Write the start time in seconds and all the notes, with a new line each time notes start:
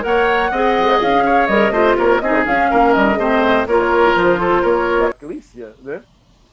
0.00 A#3 A#4 F#5
0.07 C#5
0.51 C4 G#4 D#5
1.01 C#4 F5
1.25 C#5
1.46 G3 A#4 D#5
1.70 A3 F4 C5
1.97 A#3 A#4 C#5
2.20 C4 D#4 G#4 D#5
2.43 C#4 F5
2.70 A#3 A#4
2.93 G3 D#5
3.18 A3 C4 C5
3.66 A#3 F4 A#4 C#5
4.15 F3 C5
4.39 A4
4.61 A#3 A#4 C#5